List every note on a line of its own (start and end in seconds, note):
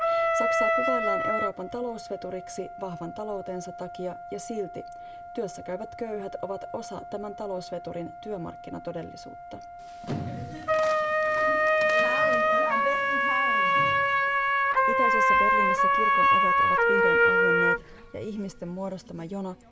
0.00 1.52 E5
1.52 10.67 F5
10.67 12.70 D#5
12.70 14.73 C#5
14.75 15.76 C5
15.76 16.78 C#5
16.78 17.79 A#4